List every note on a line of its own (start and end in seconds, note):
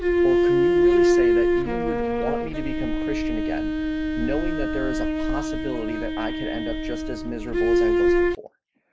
0.00 1.65 F4
1.65 2.48 A#3
2.53 7.52 D#4
7.52 8.35 F4